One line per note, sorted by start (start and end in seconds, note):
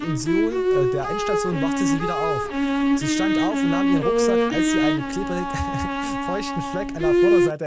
0.00 0.24 D#4
0.26 0.51 E4
0.51 1.01 F#4
1.03 1.51 G#4
1.51 1.99 C#4
1.99 2.49 G#4
2.50 3.00 C#4
3.00 3.50 D#4
3.50 4.00 C#4
4.01 4.51 A#3
4.51 4.97 D#4
4.97 6.97 C#4
7.00 7.50 F4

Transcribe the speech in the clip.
in Seoul, äh, der Endstation, wachte sie wieder auf. Sie stand auf und nahm ihren Rucksack, als sie einen klebrig feuchten Fleck an der Vorderseite